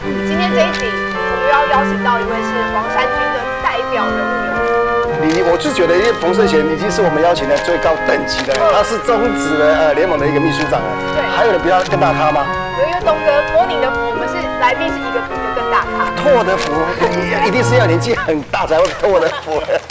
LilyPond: <<
  \new Staff \with { instrumentName = "oboe" } { \time 4/4 \tempo 4 = 106 d''1 | c''4 d''4 dis''2 | d''4 dis''2.~ | dis''4 c''4 gis'4 dis''4 |
f''4. fis''8 gis''4 fis''4~ | fis''4 gis''4 ais''4 gis''4 | fis''8 f''8 dis''4 f''4 dis''4 | f''8 dis''8 cis''4 c''8 ais'4. | }
  \new Staff \with { instrumentName = "oboe" } { \time 4/4 b'2 c''4. ais'8 | a'4 g'2 f'4~ | f'4 g'4 gis'4 ais'4 | g'4 gis'2 c''4 |
cis''2~ cis''8 b'8 ais'4~ | ais'4 cis''2 c''4 | ais'4. gis'4 g'8 a'8 ais'8 | c''4. ais'8 a'4 f'4 | }
  \new Staff \with { instrumentName = "trombone" } { \time 4/4 g'2 a'4. g'8~ | g'8 f'8 dis'8 d'8 c'2 | ais2 c'4 ais4 | dis'2. gis'4~ |
gis'4 cis'8 dis'8 f'4 cis'4~ | cis'4 f'4 fis'8 f'8 dis'4 | cis'4 dis'4. f'8 fis'4 | f'2 dis'8 cis'4. | }
  \new Staff \with { instrumentName = "double bass" } { \time 4/4 g2 fis4 g4 | a4 b4 c'4 a4 | ais4 dis4 gis4 g4 | f8 dis8 gis4 c'4 gis4 |
cis'2 cis4 fis4~ | fis4 cis4 fis4 gis4 | ais4 c'4 cis'4 c'8 ais8 | a8 f8 ais4 f4 ais,4 | }
>>